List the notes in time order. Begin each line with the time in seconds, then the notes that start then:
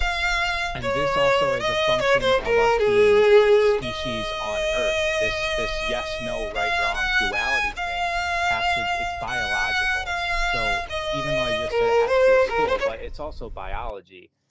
0.00 F5
0.82 C#5
1.60 D#5
2.00 C#5
2.20 C5
2.44 A#4
2.79 G#4
3.82 D#5
6.55 F5
6.94 F#5
7.32 G#5
7.76 F5
9.27 F#5
10.05 F5
10.89 D#5
11.71 A#4
12.07 C5
12.49 A#4
12.68 C5
12.80 C#5